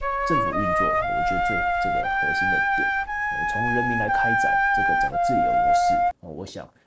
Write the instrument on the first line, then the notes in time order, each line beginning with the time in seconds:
flute
0.00 C#5
0.52 D#5
1.01 F5
2.03 G5
3.06 G#5
4.07 G5
5.11 F5